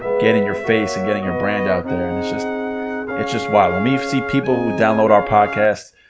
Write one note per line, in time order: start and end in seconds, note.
0.00 0.63 G#3
0.00 0.63 B3
0.00 0.61 B4
0.00 1.21 E5
0.63 1.24 A#3
0.63 1.83 F#4
0.63 1.24 C#5
1.21 1.83 B3
1.21 1.86 B4
1.21 1.82 D#5
1.83 3.06 C4
1.83 3.06 D#4
1.83 5.65 G#4
1.83 3.07 F#5
3.07 4.45 C#4
3.07 4.47 C#4
3.07 4.43 F5
4.43 5.06 C4
4.43 5.07 D#4
4.43 5.04 G#5
5.06 5.65 C#4
5.06 5.65 F5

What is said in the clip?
getting your face and getting your brand out there, and it's just it's just wild. When we see people who download our podcast,